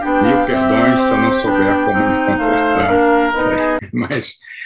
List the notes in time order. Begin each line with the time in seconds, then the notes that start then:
0.00 B3 D4 G4 G5
0.23 F5
0.47 C4 E5
0.97 C5
1.42 B3 D4 G5
1.91 C4 D#4
2.37 A3 C5 F5
2.85 A#3 D4 A#4
3.33 B3 D#4 D#5
3.57 G#4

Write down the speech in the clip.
mil perdões se eu não souber como me comportar. É, mas